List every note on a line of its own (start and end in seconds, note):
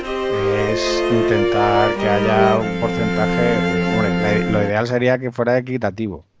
0.00 0.32 C4
0.00 0.69 G4
0.00 1.32 C5
0.00 1.33 D#5
0.36 0.68 A#3
0.68 1.32 A3
0.68 1.96 F4
1.32 1.94 A#3
1.32 2.61 A#4
1.32 1.97 D5
1.94 2.59 G3
1.94 2.61 G4
1.94 2.60 D#5
2.59 4.69 F3
2.59 4.70 C4
2.59 4.70 A4
2.59 4.70 F5